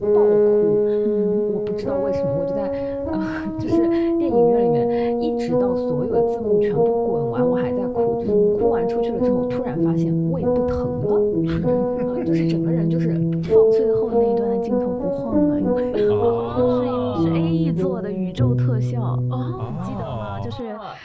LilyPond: \new Staff \with { instrumentName = "tuba" } { \time 4/4 \tempo 4 = 98 gis2. cis'4~ | cis'4 dis'4 e'4 ais4~ | ais4 b4 ais8 gis8 ais4 | b4 ais8 gis8 ais4 b4 |
e4 b4 gis8 e8 b4 | e2 a4 ais4 | b8 cis'8 d'8 b8 gis8 ais8 b4 | e4 fis4 b,2 | }